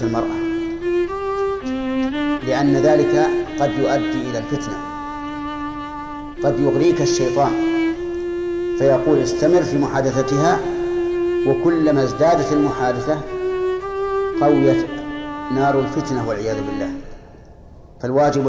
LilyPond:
\new Staff \with { instrumentName = "viola" } { \time 4/4 \tempo 4 = 113 e'4. f'8 g'4 c'4 | d'8 dis'8 f'4. dis'4. | d'1 | f'2 e'4 f'4~ |
f'2. g'4 | f'2 g'2~ | g'4 fis'4 g'4 e'4 | d'2. cis'4 | }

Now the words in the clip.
المرأة لأن ذلك قد يؤدي إلى الفتنة قد يغريك الشيطان. فيقول استمر في محادثتها وكلما ازدادت المحادثة قويت نار الفتنة والعياذ بالله. فالواجب